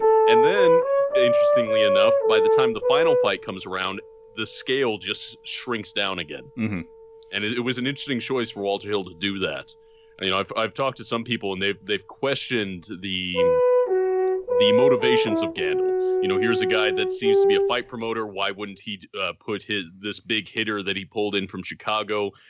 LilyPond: \new Staff \with { instrumentName = "horn" } { \time 4/4 \tempo 4 = 108 a'4 b'8 cis''8 d''4 cis''4 | a'4 b'4 a'2~ | a'1~ | a'1~ |
a'1~ | a'1 | b'4 fis'4 b'4 a'8 e'8 | fis'2. g'4 | }